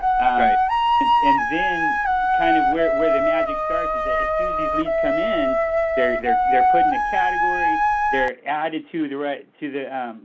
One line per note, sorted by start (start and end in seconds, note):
0.00 0.69 F#5
0.69 1.37 A#5
1.37 2.05 G#5
2.05 2.74 F#5
2.76 3.45 E5
3.45 4.83 D#5
4.84 6.22 E5
6.22 6.91 F#5
6.91 8.28 G#5